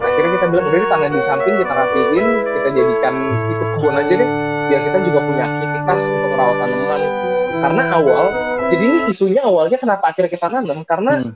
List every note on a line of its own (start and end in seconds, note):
0.00 0.53 B3
0.00 2.16 F#4
0.00 0.56 B4
0.00 0.54 D5
0.55 1.09 F#3
0.55 1.11 A#4
0.55 1.11 C#5
1.10 1.62 A#3
1.10 1.62 C#5
1.10 1.38 F#5
1.39 1.64 E5
1.62 1.89 B3
1.62 2.71 B4
1.62 2.16 D5
1.91 2.18 A3
2.16 2.73 G#3
2.16 3.79 E4
2.16 2.43 E5
2.45 2.72 D5
2.73 3.28 A3
2.73 5.87 A4
2.73 3.82 C#5
3.29 3.82 A2
3.81 5.85 D3
3.81 6.94 D4
3.81 5.85 F#5
5.85 7.21 G3
5.85 8.03 B4
5.85 6.95 D5
6.95 7.51 B3
6.95 8.04 G5
7.21 7.48 F#3
7.49 8.04 E3
7.49 8.31 E4
8.03 8.31 A3
8.03 8.30 C5
8.03 8.57 F#5
8.31 8.58 B3
8.31 8.58 D#4
8.31 8.85 B4
8.57 9.12 C4
8.57 9.12 E4
8.57 9.12 E5
8.85 9.12 A4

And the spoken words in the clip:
Akhirnya kita bilang udah di tanah di samping kita rapiin, kita jadikan itu kebun aja deh biar kita juga punya aktivitas untuk merawat tanaman. Karena awal jadi ini isunya awalnya kenapa akhirnya kita nanam karena hmm.